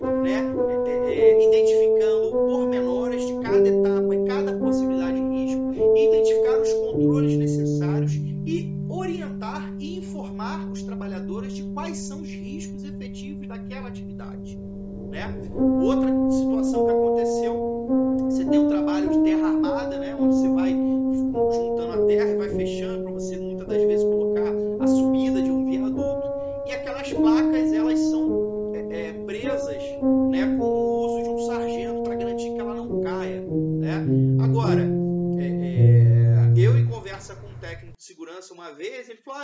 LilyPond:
\new Staff \with { instrumentName = "tuba" } { \time 4/4 \tempo 4 = 52 c'8 b8 a4 b4 g4 | c'4 a4 d4 g4~ | g1~ | g4. c'4 ais4 c'8 |
d'8 dis'8 cis'8 c'4 ais8 gis8 fis8~ | fis8 gis4 c'4 cis'4 dis'8~ | dis'8 gis4 cis'8 c'8 ais4.~ | ais8 fis8 dis8 c8 f4 ais,4 | }